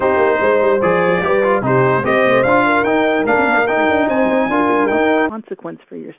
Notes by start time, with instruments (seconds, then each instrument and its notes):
0.00 tuba C4, trombone D#4, horn G4, trumpet C5
0.16 tuba A#3
0.40 tuba G#3, horn C5
0.61 tuba G3
0.81 tuba F3, trombone G#4, trumpet D5
1.21 tuba G3, trombone G4, horn B4
1.43 trombone F4
1.61 tuba C3, trombone D#4, horn G4, trumpet C5
2.03 tuba C4, trombone G4, horn C5, trumpet D#5
2.43 tuba D4, trombone F4, trumpet F5
2.65 horn A#4
2.83 tuba D#4, trombone D#4, trumpet G5
3.26 tuba A#3, trombone D4, trumpet F5
3.67 tuba D#4, trombone D#4, trumpet G5
3.88 tuba D4
4.08 tuba C4, horn C5, trumpet G#5
4.48 tuba D4, trombone F4, horn A#4
4.87 trombone D#4, tuba D#4, trumpet G5